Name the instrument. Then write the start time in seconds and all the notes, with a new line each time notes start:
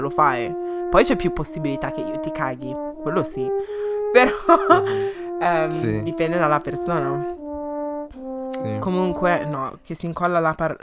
horn
0.00 F4
1.44 D#4
2.58 D4
2.93 D#4
3.31 G4
3.65 G#4
4.42 G4
5.14 F4
5.91 E4
6.63 F4
7.36 D4
8.13 C4
8.87 D4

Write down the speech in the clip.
lo fai. Poi c'è più possibilità che io ti caghi, quello sì, però mm-hmm. um, sì. dipende dalla persona. Sì. Comunque, no, che si incolla la, par-